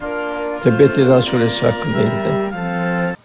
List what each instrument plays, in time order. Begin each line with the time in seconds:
0.00 cello A#3, horn D4, oboe F4, clarinet A#4
0.62 cello A3, horn F4, clarinet C5
1.23 cello A#3, oboe A#4, clarinet D5
1.89 cello G3, horn G4, clarinet E5
2.50 cello F3, horn C4, oboe A4, clarinet F5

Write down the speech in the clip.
Tebbet Yeda suresi hakkında indi.